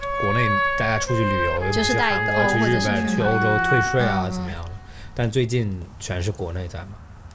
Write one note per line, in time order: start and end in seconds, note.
0.00 1.06 C#5
1.06 1.60 C5
1.60 3.20 G#4
3.22 4.30 F#4